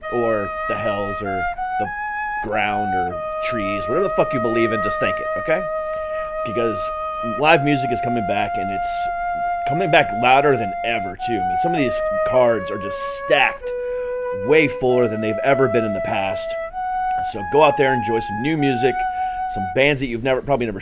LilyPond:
\new Staff \with { instrumentName = "flute" } { \time 4/4 \tempo 4 = 97 dis''2 f''8 fis''8 gis''4 | fis''4 dis''2.~ | dis''1 | f''1~ |
f''2 fis''4 dis''4 | cis''2 b'2 | e''2. fis''4 | gis''2 fis''2 | }